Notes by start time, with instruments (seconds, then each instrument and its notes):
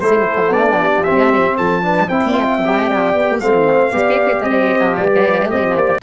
0.00 tuba A3, trombone E4, horn A4, trumpet C5
0.49 tuba B3, trombone D4, trumpet D5
0.79 horn G4
1.03 trombone C4, tuba C4, trumpet E5
1.57 tuba F3, horn A4, trumpet A5
1.82 trombone D4, horn B4
2.07 tuba C4, trombone E4, horn C5, trumpet G5
2.26 trombone F4, horn D5
2.33 horn E5
2.64 trombone G4
2.86 horn D5
3.14 tuba B3
3.40 tuba A3, trombone C4, horn C5, trumpet F5
3.91 tuba B3, trombone G4, horn D5
4.43 tuba C4, horn C5, trumpet D#5
4.96 tuba G3, horn B4, trumpet D5
5.50 tuba C4, horn C5, trumpet D#5
5.75 tuba A#3, trumpet D5